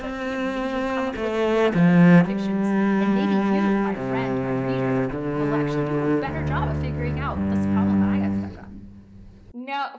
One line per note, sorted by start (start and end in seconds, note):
0.00 1.13 C4
1.16 1.72 A3
1.73 2.24 F3
2.24 3.94 G3
3.96 5.09 C3
5.11 6.25 D3
6.26 7.35 D2
7.35 8.49 G2